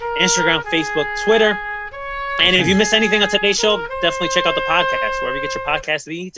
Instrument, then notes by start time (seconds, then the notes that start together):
oboe
0.00 A#4
0.64 G#4
1.92 C#5
2.58 G#4
3.58 A#4
3.89 C5